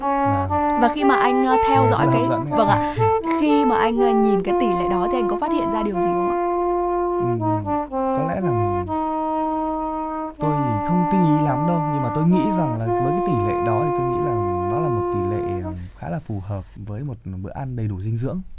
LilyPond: \new Staff \with { instrumentName = "saxophone" } { \time 4/4 \tempo 4 = 122 cis'4 d'4 g'4 a'4 | e'4 d'4 a'8 e'8 a'4 | g'4 f'2 e'4 | f'2. dis'8 d'8 |
c'4 f'4 dis'2~ | dis'4 d'2.~ | d'4 dis'4 f'2~ | f'2.~ f'8. dis'16 | }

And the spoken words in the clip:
Vâng. và khi mà anh ờ, theo Nghe dõi cái vâng ạ. Khi mà anh ờ, nhìn cái tỷ lệ đó thì anh có phát hiện ra điều gì không ạ? Ừm, có lẽ là tôi thì không tinh ý lắm đâu nhưng mà tôi nghĩ rằng là với cái tỷ lệ đó thì tôi nghĩ là nó là một tỷ lệ khá là phù hợp với một bữa ăn đầy đủ dinh dưỡng.